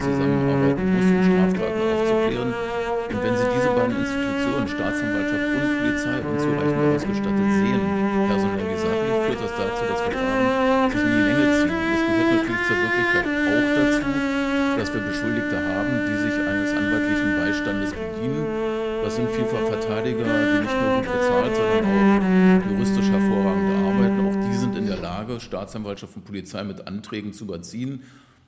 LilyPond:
\new Staff \with { instrumentName = "cello" } { \time 4/4 \tempo 4 = 77 cis4 fis4 a4 ais4 | b4 cis'4 d'2 | d4 g2 a4 | ais4 c'4 d'4 e'4 |
f'4 d'4 cis'4 d'4~ | d'2. a4~ | a2 d'8 c'8 b8 a8 | g8 fis8 g2. | }